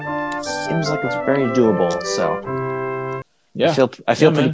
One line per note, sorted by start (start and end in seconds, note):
0.00 0.45 D4
0.00 0.45 F4
0.00 0.63 D5
0.00 0.40 A5
0.45 0.65 B3
0.45 0.81 D4
0.45 0.85 G5
0.64 0.83 G3
0.64 1.04 E5
0.81 1.03 A3
0.81 1.01 C4
0.81 1.21 F5
1.03 1.22 B3
1.03 1.26 D4
1.03 1.44 D5
1.21 1.62 C4
1.21 1.43 E4
1.21 1.61 E5
1.43 1.62 G4
1.43 2.03 C5
1.62 2.02 F3
1.62 2.02 A4
1.62 2.43 D5
2.02 2.42 G3
2.02 2.21 G4
2.02 2.42 B4
2.21 2.41 F4
2.42 3.22 C3
2.42 3.22 E4
2.42 3.22 G4
2.42 3.22 C5